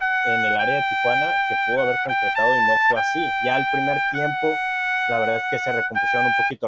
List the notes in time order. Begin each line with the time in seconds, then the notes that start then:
0.00 F#5
0.58 G5
1.77 F#5
2.08 G5
2.35 A5
2.96 G5
4.13 F#5
5.94 G5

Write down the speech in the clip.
en el área de Tijuana que pudo haber concretado y no fue así. Ya el primer tiempo, la verdad es que se recompusieron un poquito